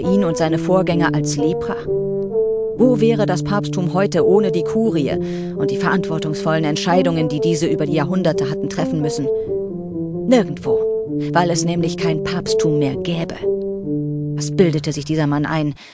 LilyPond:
\new Staff \with { instrumentName = "tuba" } { \time 4/4 \tempo 4 = 130 b4 e4 d4 ais4 | g4 a4 d2~ | d4 a4. e8 f4 | g2. c'8 b8 |
a8 g8 f4 g4 c'8 ais8 | a8 g8 f8 e8 f4 a4 | d4 e8 f8 g4 a4 | fis4 g4 d2 | }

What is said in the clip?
ihn und seine Vorgänger als Lepra? Wo wäre das Papsttum heute ohne die Kurie und die verantwortungsvollen Entscheidungen, die diese über die Jahrhunderte hatten treffen müssen? Nirgendwo, weil es nämlich kein Papsttum mehr gäbe. Was bildete sich dieser Mann ein?